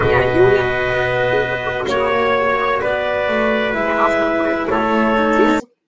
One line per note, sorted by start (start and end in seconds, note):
0.00 0.92 B2
0.00 3.72 F#4
0.00 1.86 B4
0.00 1.86 D#5
0.92 1.85 B3
1.87 2.81 A#3
1.87 2.81 C#5
1.87 2.80 C#5
2.80 3.28 B3
2.80 4.68 B4
2.80 3.73 D5
3.28 3.74 A3
3.72 4.68 G#3
3.72 5.13 E4
3.72 4.67 E5
4.69 5.60 A3
4.69 5.60 A4
4.69 5.60 C#5
5.16 5.60 D#4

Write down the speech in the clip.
Я Юля, и добро пожаловать на... Э, я автор проекта «Бурдизм».